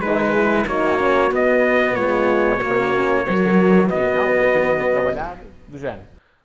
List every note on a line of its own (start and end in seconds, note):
0.00 0.65 G#3
0.00 0.34 D#4
0.00 0.66 G#4
0.00 0.65 B4
0.34 0.66 E4
0.66 1.31 A#3
0.66 0.98 D#4
0.66 1.95 F#4
0.66 1.32 C#5
0.98 1.30 C#4
1.31 1.95 B3
1.31 2.60 B3
1.31 1.95 D#5
1.95 2.62 G#3
1.95 2.58 F4
1.95 3.88 C#5
2.58 3.26 A#3
2.58 2.92 A#3
2.58 3.23 F#4
2.92 3.24 C#4
3.25 3.89 F#3
3.25 5.18 F#4
3.25 3.89 A#4
3.89 5.18 B3
3.89 5.18 B4
3.89 5.18 D#5